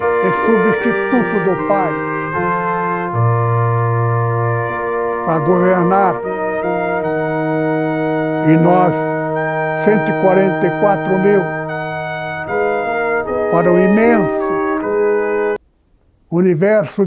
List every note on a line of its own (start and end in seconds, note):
0.00 0.39 A#3
0.00 0.77 F4
0.00 2.32 A#4
0.00 1.53 D5
0.42 0.80 A3
0.79 1.16 G3
0.79 2.32 G4
1.16 1.54 F3
1.54 2.32 D#3
1.54 3.13 C5
2.32 3.12 F3
2.32 6.22 F4
2.32 3.10 A4
3.12 4.67 A#2
3.12 12.47 A#4
3.12 6.23 D5
4.67 6.22 A#3
6.22 6.61 F#3
6.22 15.56 D#4
6.22 6.62 D#5
6.62 7.00 F3
6.62 7.01 F5
7.00 12.45 D#3
7.00 9.34 F#5
9.34 11.68 G5
11.68 12.46 F#5
12.47 12.84 G#3
12.47 12.86 B4
12.47 13.25 F5
12.84 13.23 A#3
12.84 13.24 A#4
13.24 13.62 B3
13.24 14.01 G#4
13.24 14.39 D#5
13.62 14.01 C#4
14.01 14.81 D#4
14.01 14.79 G4
14.39 14.78 C#5
14.80 15.56 G#3
14.80 15.56 G#4
14.80 15.56 B4